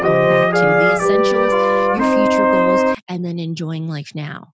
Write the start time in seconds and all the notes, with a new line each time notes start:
0.00 F3 G4 C5 D#5
0.51 G#4 D5 F5
0.99 G3 G4 B4 D5
1.50 F4
1.96 C4 D#4 C5